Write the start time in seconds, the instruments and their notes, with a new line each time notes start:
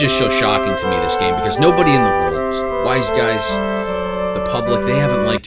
0.00 bassoon C4, clarinet G4, oboe C5, flute E5
0.78 bassoon B3, clarinet A4, flute F#5
1.18 bassoon A3
1.53 bassoon B3, clarinet G4, oboe D5, flute G5
2.31 bassoon C4, oboe C5, flute E5
2.69 bassoon B3
3.05 bassoon A3, clarinet A4
3.48 bassoon G3
3.85 bassoon F#3, flute D5
4.64 bassoon G3, clarinet G4, oboe B4
5.01 clarinet F#4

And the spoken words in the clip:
just so shocking to me this game because nobody in the world, wise guys, the public, they haven't liked